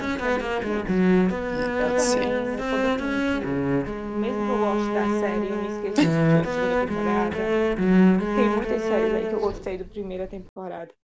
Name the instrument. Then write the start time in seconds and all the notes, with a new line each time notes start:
cello
0.00 C#4
0.19 B3
0.40 A#3
0.62 G#3
0.88 F#3
1.29 B3
2.58 C4
2.99 C#4
3.44 C#3
3.85 G#3
6.01 E3
6.44 B3
6.88 G#3
7.34 A3
7.77 F#3
8.19 G#3
8.63 A3